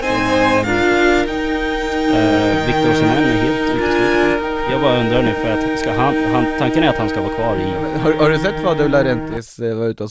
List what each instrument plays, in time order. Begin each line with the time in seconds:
0.00 cello C4, viola D#4, violin C5 G#5
0.63 cello D4, viola F4, violin A#4 F5
1.26 cello D#4, viola D#4, violin G5
2.52 cello D#3
3.15 cello D#4
3.76 cello D4, viola F4, violin G#5
4.38 cello D#4, viola D#4, violin G5
7.56 cello D#3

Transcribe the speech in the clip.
Kane hamnar i Bayern München Uh, Victor Osimhen är helt uteslutet eller? Jag bara undrar nu för att ska han, han tanken är att han ska vara kvar i Ja, men har, har du sett vad De Laurentiis eh, var ute och